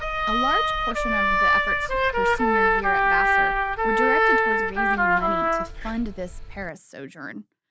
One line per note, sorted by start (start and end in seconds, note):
0.00 0.94 D#5
0.94 1.89 D5
1.89 2.12 C5
2.13 2.36 A#4
2.39 2.82 A4
2.82 3.77 G4
3.77 4.71 A4
4.75 4.97 G4
4.97 5.20 F4
5.20 5.67 E4